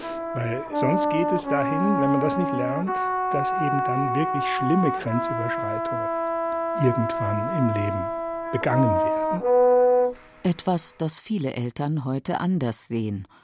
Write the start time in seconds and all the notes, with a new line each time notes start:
0.00 E4
0.70 D4
1.43 C#4
2.86 F#4
5.04 E4
8.68 D#4
9.40 B3